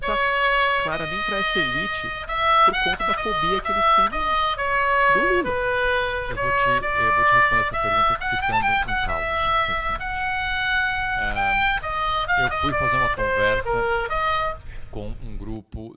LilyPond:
\new Staff \with { instrumentName = "oboe" } { \time 4/4 \tempo 4 = 132 cis''2 dis''2~ | dis''4 e''4 fis''8 e''8 dis''4 | e''4 dis''4 cis''2 | b'2 cis''4 d''4~ |
d''4 e''4 fis''8 g''16 a''16 g''8 fis''8 | e''2 fis''2~ | fis''4 g''4 dis''4 f''8 dis''8 | d''4 c''4 ais'4 dis''4 | }